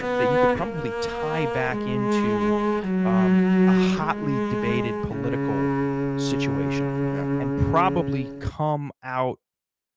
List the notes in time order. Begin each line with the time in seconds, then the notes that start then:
0.00 B3
0.58 A#3
1.70 G#3
2.83 F#3
3.99 G#3
5.10 C#3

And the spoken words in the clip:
that you could probably tie back into um, a hotly debated political situation Yeah. and probably come out